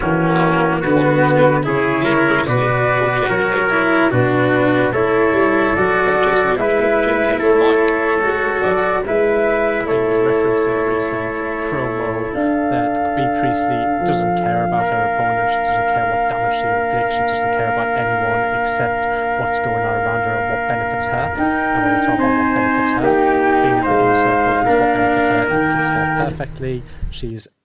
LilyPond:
<<
  \new Staff \with { instrumentName = "flute" } { \time 4/4 \tempo 4 = 73 fis'4 b'4 cis''4 d''4 | cis''4 b'4 cis''4 d''4 | e''4 cis''4. d''8 e''4 | cis''2. f''4~ |
f''1~ | f''1~ | f''2 g''4 gis''4 | g''4 f''2 g''4 | }
  \new Staff \with { instrumentName = "trumpet" } { \time 4/4 cis'4 fis'4 gis'8 ais'8 b'4 | ais'4 fis'4 a'2 | b'4 a'2 b'4 | a'1~ |
a'2 ais'2~ | ais'1~ | ais'2. c''4 | g'4 c''4 ais'2 | }
  \new Staff \with { instrumentName = "cello" } { \time 4/4 ais4 b4 e'4 fis'4~ | fis'8 e'8 d'4 e'4 fis'4 | e'2 fis'4 e'4~ | e'2. d'4~ |
d'1~ | d'1~ | d'2 dis'2~ | dis'2 d'4 ais4 | }
  \new Staff \with { instrumentName = "tuba" } { \time 4/4 e4 d4 cis4 b,4 | fis4 b,4 a8 g8 fis4 | gis4 a4 gis8 fis8 gis4 | a2. d'4~ |
d'4 f4 ais2~ | ais1~ | ais2 dis'8 d'8 c'4 | ais4 gis4 ais4 dis4 | }
>>